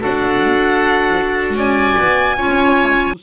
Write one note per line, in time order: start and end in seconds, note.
0.00 1.55 D4
0.00 2.37 F#4
0.00 1.57 A4
0.00 1.58 F#5
1.55 1.95 C#4
1.55 2.36 D5
1.55 3.13 G#5
1.97 2.36 B3
2.36 3.13 C#4
2.36 3.13 F4
2.36 3.13 C#5